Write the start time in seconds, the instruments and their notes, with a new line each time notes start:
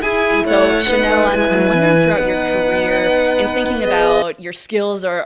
0.00 horn E4, cello E4, clarinet G#4, violin G#5
0.44 cello A3, clarinet C#5, violin F#5
0.86 cello B3, horn D#4, clarinet B4
1.07 cello A3
1.29 cello G#3, horn E4, violin G#5
1.49 cello F#3
1.72 cello E3
2.13 cello B3, horn D#4, violin F#5
3.83 horn G#4, violin D#5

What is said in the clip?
And so, Shanell, I'm, I'm wondering throughout your career and thinking about your skills or,